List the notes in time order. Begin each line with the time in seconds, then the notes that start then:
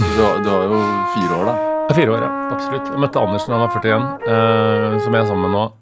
0.00 G#4
0.71 F4
1.40 D#4
2.09 C#4
3.12 D#4
3.50 F4
3.85 C#4
4.21 A#4
4.90 G#4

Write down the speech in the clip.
så du, du har jo fire år, da. Jeg er fire år, ja. Absolutt. Jeg møtte Andersen da han var 41, uh, som jeg er sammen med nå.